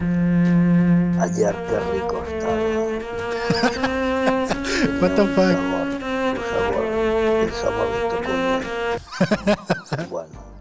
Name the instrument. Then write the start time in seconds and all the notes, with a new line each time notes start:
cello
0.00 F3
1.51 A#3
2.25 A3
3.00 A#3
3.74 C4
4.51 C#4
6.00 C4
6.35 A#3
6.73 A3
7.48 A#3
8.24 C4
8.62 A#3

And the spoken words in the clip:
Ayer qué rico estaba. Tenía What the un fuck? sabor, tu sabor, el sabor de tu coño es bueno,